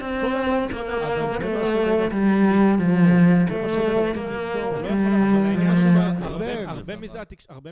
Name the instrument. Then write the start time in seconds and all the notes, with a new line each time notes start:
cello
0.00 C4
0.72 A#3
1.42 A3
2.11 G3
2.78 F3
3.50 A3
4.15 A#3
4.88 G3
5.54 F3